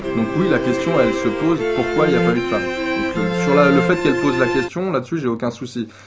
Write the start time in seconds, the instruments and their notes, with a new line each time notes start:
0.00 cello C3, viola E4, violin G4 C5
0.80 cello C4
1.18 cello A#3
1.56 cello A3, viola F4, violin A4 F5
1.98 cello F3
2.35 cello C4, violin C5 G5
2.75 viola E4
3.13 cello F3, viola A4, violin F5
3.91 viola F4, cello F4, violin A5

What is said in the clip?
Donc oui, la question, elle se pose pourquoi il n'y a pas eu de femmes? Donc sur la, le fait qu'elle pose la question, là-dessus, j'ai aucun souci.